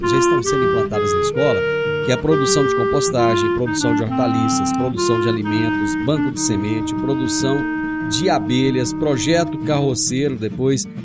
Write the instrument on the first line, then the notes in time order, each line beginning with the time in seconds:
clarinet
0.01 F4
0.43 G4
0.90 G#4
1.33 A#4
2.28 G4
3.15 F4
3.62 D#4
3.79 D4
4.08 C4
4.93 F4
5.42 D#4
6.11 D4
6.31 D#4